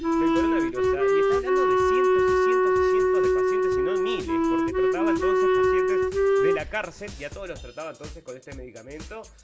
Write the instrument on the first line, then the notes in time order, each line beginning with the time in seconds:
clarinet
0.00 E4
0.72 F#4
0.97 G4
1.43 F#4
4.24 E4
4.71 F#4
4.95 E4
5.18 F#4
6.11 G4